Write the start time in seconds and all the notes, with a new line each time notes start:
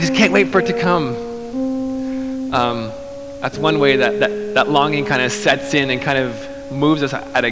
0.00 C4
0.52 A#3
1.52 C4
2.52 C#4
3.52 G#3
5.50 C#4